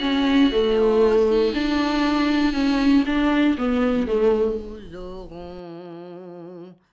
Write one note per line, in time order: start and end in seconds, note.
0.00 0.51 C#4
0.51 1.53 A3
1.53 2.53 D4
2.53 3.03 C#4
3.06 3.56 D4
3.58 4.07 B3
4.07 4.58 A3